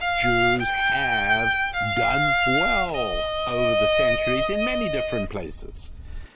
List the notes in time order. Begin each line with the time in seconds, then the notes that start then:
0.00 F5
0.59 G5
1.73 F5
2.93 D#5